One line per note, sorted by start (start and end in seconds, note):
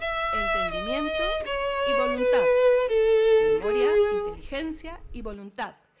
0.00 0.71 E5
0.71 1.43 D#5
1.45 2.17 C#5
2.17 2.88 B4
2.88 3.60 A4
3.61 4.34 G#4